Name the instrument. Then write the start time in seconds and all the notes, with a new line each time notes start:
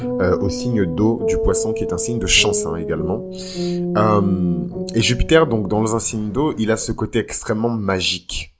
tuba
0.00 B3
1.18 A3
2.36 G#3
2.96 F#3
3.54 F3
4.73 F#3